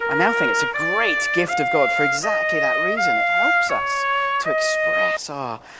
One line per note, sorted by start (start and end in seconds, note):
0.00 0.73 A#4
0.73 1.47 D5
1.47 2.21 F5
2.22 2.96 D#5
2.96 3.69 F5
3.69 4.43 C#5
4.44 5.17 D#5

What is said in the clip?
I now think it's a great gift of God for exactly that reason. It helps us to express our